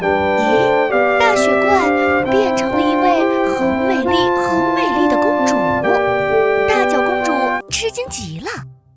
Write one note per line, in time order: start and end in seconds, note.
0.00 0.45 G3
0.00 0.89 D4
0.00 0.45 B4
0.00 0.91 G5
0.45 0.92 A3
0.45 0.88 C5
0.88 1.35 B3
0.88 2.23 G4
0.88 1.78 D5
0.88 1.35 F5
1.35 1.79 C4
1.35 1.79 E5
1.79 2.24 D4
1.79 4.93 C5
1.79 2.23 F5
2.25 2.70 C4
2.25 2.71 E4
2.25 4.04 G5
2.71 3.12 D4
2.71 3.15 F4
3.12 3.56 E4
3.12 3.60 G4
3.58 4.03 C4
3.58 4.04 E4
4.04 4.48 F4
4.04 5.83 F4
4.04 5.83 A5
4.48 4.93 E4
4.93 5.37 D4
4.93 7.61 D5
5.37 5.82 C4
5.82 6.27 A#3
5.82 7.17 G4
5.82 7.61 G5
6.30 6.73 A3
6.73 7.61 B3
7.18 7.61 F4